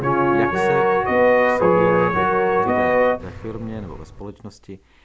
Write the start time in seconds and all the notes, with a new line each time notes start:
0.00 C#3 C#4 F4 C#5
0.51 F#3 F#4 A#4
1.05 B3 B4 D#5
1.60 F3 G#4 C#5
2.13 F#3 F#4 A#4
2.65 B3 B4 D#5